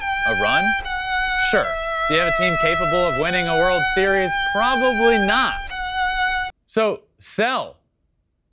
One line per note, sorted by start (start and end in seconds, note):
0.00 0.81 G5
0.84 1.63 F#5
1.63 3.25 E5
3.25 4.06 F#5
4.06 5.68 G5
5.70 6.50 F#5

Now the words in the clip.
a run? Sure. Do you have a team capable of winning a World Series? Probably not. So sell